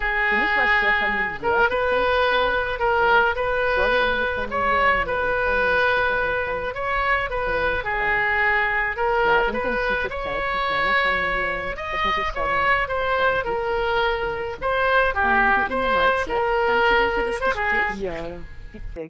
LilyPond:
\new Staff \with { instrumentName = "oboe" } { \time 4/4 \tempo 4 = 107 gis'2~ gis'8 ais'8 b'4~ | b'4 ais'4 b'2 | cis''4 b'2. | cis''4 b'4 gis'2 |
ais'4 b'4 cis''2~ | cis''4 dis''4 cis''4 c''4 | ais'2 c''4 g'4 | c''4 ais'2 c''16 gis'8. | }